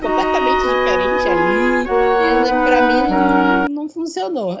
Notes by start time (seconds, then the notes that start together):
0.00 D#4 F#4 D#5 A#5
0.61 B3 G#5
1.22 F4 G#4
1.84 A#3 F#4 C#5 F#5
2.19 E4
2.46 B3 D#4 B4
3.07 F#3 C#4 A#4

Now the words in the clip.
completamente diferente ali, e pra mim não, não, funcionou.